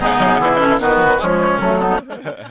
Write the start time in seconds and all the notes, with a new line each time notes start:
0.00 G#3 B3 D#4 G#4
0.18 F#3
0.38 E3 E4
0.58 C#4 A4
0.79 D#3 B3 F#4 B4
1.19 F3 G#3 C#4 C#5
1.59 F#3 A3 A4
1.79 B3 D#4